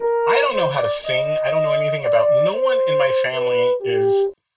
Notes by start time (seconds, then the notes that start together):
0.00 A#4
0.52 C5
0.75 D5
1.03 D#5
2.02 D5
2.53 C5
3.32 B4
3.80 G4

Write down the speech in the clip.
I don't know how to sing. I don't know anything about. No one in my family is